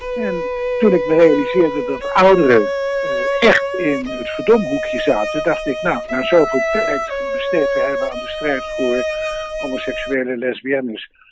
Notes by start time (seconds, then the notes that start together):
0.00 B4
2.00 C#5
4.05 D#5
6.08 E5
7.09 C#5
8.11 D#5